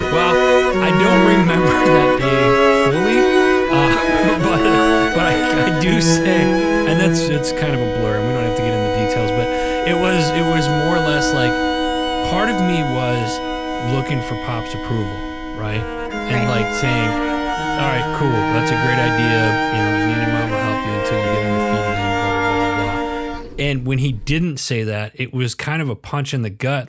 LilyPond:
<<
  \new Staff \with { instrumentName = "violin" } { \time 4/4 \tempo 4 = 82 dis''4 cis''4 b'4 e''4 | fis''4 gis''4 fis''2 | gis''2 fis''2~ | fis''1~ |
fis''1~ | fis''2 f''4. fis''8~ | fis''4 g''2.~ | g''4 f''2. | }
  \new Staff \with { instrumentName = "violin" } { \time 4/4 b'4 ais'4 fis'4 cis''4 | b'2 cis''4 b'4~ | b'1~ | b'1~ |
b'1~ | b'2. ais'4~ | ais'1 | c''2 ais'2 | }
  \new Staff \with { instrumentName = "viola" } { \time 4/4 fis'4. e'8 dis'4 gis'4 | fis'4 e'8 dis'8 e'4 dis'4 | e'2 dis'2~ | dis'1~ |
dis'1~ | dis'2. d'4 | dis'1~ | dis'2 d'2 | }
  \new Staff \with { instrumentName = "cello" } { \time 4/4 b4 fis4 b4 cis'4 | dis'4 e'4 a4 b4 | e8 fis8 gis8 e8 b2~ | b1~ |
b1~ | b4. ais8 gis4 ais4 | dis2. dis'8 d'8 | c'8 ais8 gis4 ais2 | }
>>